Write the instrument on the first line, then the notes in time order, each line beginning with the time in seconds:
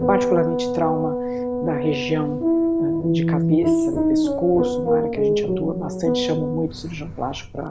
tuba
0.00 B3
2.40 E4
3.01 E3
3.62 E4
3.95 D#4
4.24 C#4
4.57 B3
4.85 A#3
5.15 G#3
5.47 F#3
6.04 B3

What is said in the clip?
particularmente trauma da região de cabeça e pescoço, uma área que a gente atua bastante, chama muito cirurgião plástico